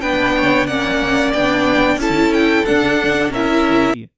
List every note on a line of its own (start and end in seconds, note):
0.00 0.67 B3
0.00 0.67 D4
0.00 0.34 B4
0.00 0.66 G5
0.37 0.67 C#5
0.66 1.33 A#3
0.66 1.35 C#4
0.66 1.99 D5
0.66 1.32 F#5
1.32 1.96 B3
1.32 2.00 D4
1.32 1.98 G5
1.96 2.62 C#4
1.96 2.66 E4
1.96 3.31 A4
1.96 2.33 A5
2.33 2.65 G5
2.65 3.32 D4
2.65 3.30 D4
2.65 3.31 F#5
3.30 3.94 C#4
3.30 3.94 E4
3.30 3.94 A#4
3.30 3.94 E5